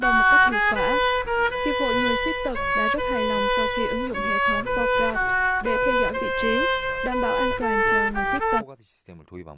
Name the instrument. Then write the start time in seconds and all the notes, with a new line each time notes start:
oboe
0.01 F#4
0.51 G#4
0.74 B4
1.26 A#4
1.50 B4
2.54 C#5
2.97 B4
4.13 C#5
4.65 B4
5.13 F#4
5.64 B4
6.12 C5
7.10 B4
7.60 A4
8.14 G4
8.39 A4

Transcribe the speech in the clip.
đông một cách hiệu quả. Hiệp hội người khuyết tật đã rất hài lòng sau khi ứng dụng hệ thống Forgat để theo dõi vị trí, đảm bảo an toàn cho người khuyết tật.